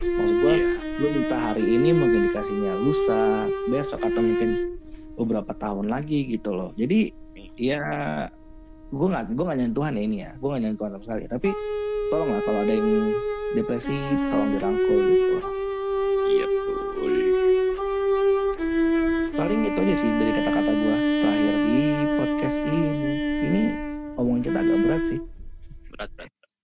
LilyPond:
\new Staff \with { instrumentName = "viola" } { \time 4/4 \tempo 4 = 76 f'4 dis'4 f'4 g'4~ | g'4 f'4 dis'2~ | dis'1~ | dis'2~ dis'8 gis'4.~ |
gis'4. cis'4 fis'4 g'8~ | g'4. fis'4 g'4 e'8~ | e'8 d'2.~ d'8~ | d'2. e'4 | }